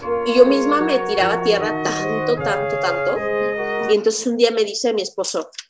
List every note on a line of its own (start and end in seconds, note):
0.00 0.42 A#3
0.00 0.79 F4
0.00 1.97 A#4
0.00 1.59 C#5
0.43 0.77 G#3
0.77 1.17 F#3
0.77 2.36 F#4
1.19 1.58 F3
1.58 2.37 D#3
1.58 2.38 D#5
2.01 2.35 C5
2.35 3.16 C#3
2.35 3.54 G#4
2.35 3.14 C#5
2.35 3.16 F5
3.16 3.93 G#3
3.16 3.56 C5
3.16 3.93 D#5
3.56 3.93 F#4
3.56 3.93 A#4